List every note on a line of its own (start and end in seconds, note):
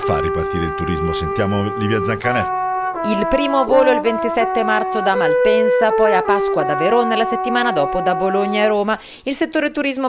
0.00 2.20 G4
2.23 2.94 F#4
2.94 3.68 E4
3.70 4.03 D4
4.03 4.40 E4
4.40 5.13 F#4
5.13 5.86 B4
5.88 6.25 A4
6.25 6.58 G4
6.58 8.78 F#4